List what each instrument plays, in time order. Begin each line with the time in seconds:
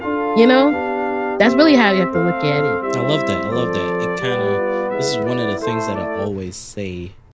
0.00 tuba D4, trombone F4, horn A4, trumpet F5
0.69 tuba B3, trombone D4, horn G4
1.41 trombone C4, tuba C4, trumpet E5
2.11 tuba A3, horn A4, trumpet F5
2.81 tuba G3, horn E4, trumpet E5
3.51 tuba F3, horn A4, trumpet D5
4.19 tuba G3, trombone B3, horn G4
4.57 horn F4
4.88 tuba G#3, horn E4, trumpet E5
5.25 trumpet D5
5.59 tuba A3, trombone A3, trumpet C5
5.94 trumpet D5